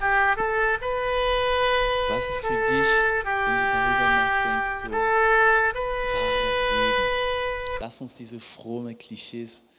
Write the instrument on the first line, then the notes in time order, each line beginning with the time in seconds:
oboe
0.00 G4
0.36 A4
0.81 B4
2.42 A4
3.24 G4
4.91 A4
5.74 B4